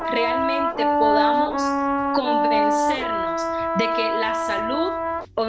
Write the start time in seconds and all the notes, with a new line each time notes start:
0.00 E4
0.75 D4
1.51 C#4
2.23 D4
2.99 E4